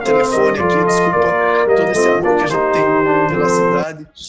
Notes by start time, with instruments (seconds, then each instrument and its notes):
0.00 tuba A3, trombone C4, horn C5, trumpet F5
0.30 tuba G3, horn A#4, trumpet D#5
0.57 tuba F3, trombone F4, horn A4, trumpet D5
0.86 trumpet D#5
1.12 tuba A#3, horn A#4, trumpet D5
1.66 tuba G3, trombone A#3, trumpet D#5
1.92 tuba A3, trombone C4, horn F4
2.22 tuba A#3, trombone D4, trumpet D5
2.49 trombone D#4, horn G4, trumpet C5
2.74 tuba D#3
3.05 trombone D4
3.29 tuba F3, trombone C4, horn A4